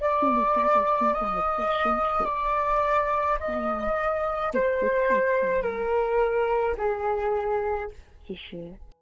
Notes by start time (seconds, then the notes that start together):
0.00 D5
1.13 D#5
2.25 D5
3.39 D#5
4.54 C5
5.62 A#4
6.77 G#4